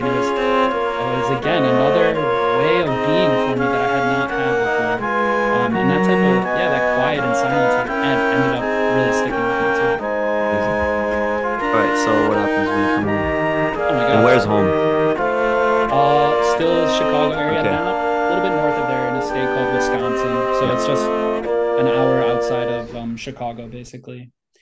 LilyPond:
<<
  \new Staff \with { instrumentName = "clarinet" } { \time 4/4 \tempo 4 = 84 cis''2 dis''4 cis''4 | dis''4 f''4 fis''4 gis''4 | ais''4 gis''4 f''4 g''4 | gis''4 g''4 gis''2~ |
gis''16 ais''4 g''8 gis''8 ais''4 f''8.~ | f''16 dis''4 f''4 d''4 dis''8.~ | dis''16 f''2~ f''8. g''4 | dis''2 d''2 | }
  \new Staff \with { instrumentName = "horn" } { \time 4/4 gis'4 ais'4 c''4 ais'4 | gis'2 ais'4 b'4 | ais'4 dis''4 cis''8 b'8 ais'4 | gis'4 ais'4 c''2~ |
c''16 ais'2 dis''4 d''8.~ | d''16 ais'4 c''4 ais'4. a'16~ | a'16 ais'2~ ais'8 gis'16 g'4~ | g'4 f'2. | }
  \new Staff \with { instrumentName = "trombone" } { \time 4/4 f'2 fis'4 f'4 | dis'4 cis'4. dis'8 f'4 | fis'2 cis'8 dis'8 e'4 | dis'4 cis'4 dis'2 |
f'4~ f'16 dis'8 f'8 g'4 gis'8.~ | gis'16 g'4 f'2 dis'8.~ | dis'16 d'2.~ d'8. | c'2 ais2 | }
  \new Staff \with { instrumentName = "cello" } { \time 4/4 cis'8 c'8 ais4 a4 ais4 | c'4 cis'4 ais4 gis4 | fis4 b4 ais8 b8 cis'4 | c'4 ais4 gis2~ |
gis16 d'4 dis'4 dis4 ais8.~ | ais16 dis4 a4 ais4 c'8.~ | c'16 ais2~ ais8. b4 | c'4 a4 ais2 | }
>>